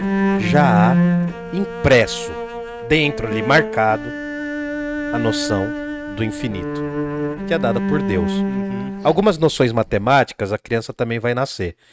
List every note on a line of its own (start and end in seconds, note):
0.00 0.41 G3
0.41 1.28 F3
1.30 3.02 A#3
3.02 3.89 A3
3.89 6.49 D4
6.49 7.36 D3
7.36 9.10 G3